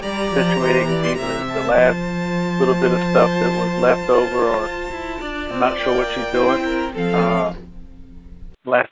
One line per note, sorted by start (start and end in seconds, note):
0.00 0.31 G3
0.00 1.73 G4
0.00 0.59 D5
0.00 1.02 A#5
0.31 0.59 F3
0.59 1.15 E3
0.59 0.87 C5
0.88 1.17 D5
1.03 1.14 C6
1.14 1.73 C3
1.14 1.75 E5
1.14 1.43 A#5
1.48 5.77 A5
1.73 4.03 F3
1.73 6.32 F4
1.73 5.20 C5
4.03 4.90 F4
4.91 5.19 E4
5.20 5.50 D4
5.20 6.33 D5
5.50 5.77 C4
5.77 6.35 A#3
5.77 6.92 G5
6.32 6.94 C4
6.32 6.90 E4
6.32 6.62 C5
6.64 6.93 A#4
6.93 7.53 F3
6.93 7.51 C4
6.93 7.51 A4
6.93 7.55 F5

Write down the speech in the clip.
situating either the last little bit of stuff that was left over, or I'm not sure what she's doing. Uh, last